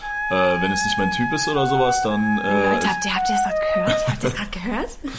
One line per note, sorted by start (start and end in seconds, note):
0.00 1.54 G#5
1.54 2.05 F#5
2.08 3.11 G#5
3.13 3.47 F#5
3.47 4.12 D#5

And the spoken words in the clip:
Äh, wenn es nicht mein Typ ist oder sowas, dann. Äh, Leute, habt ihr, habt ihr das gerade gehört? Habt ihr das gerade gehört?